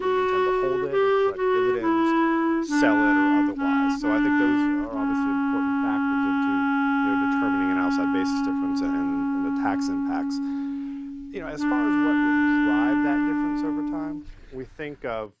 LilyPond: \new Staff \with { instrumentName = "clarinet" } { \time 4/4 \tempo 4 = 135 fis'2 g'4 fis'4 | e'2 d'2 | cis'4 d'2 cis'4~ | cis'1~ |
cis'1~ | cis'1~ | cis'2 d'2~ | d'1 | }